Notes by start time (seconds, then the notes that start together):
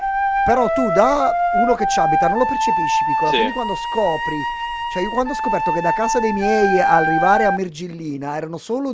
0.00 G5
0.56 E5
1.18 F5
1.78 G5
2.34 A5
3.47 A#5
5.24 A5
6.41 G5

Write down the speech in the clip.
Però tu da uno che ci abita non lo percepisci piccola. Sì. Quindi quando scopri cioè, io quando ho scoperto che da casa dei miei arrivare a Mergillina erano solo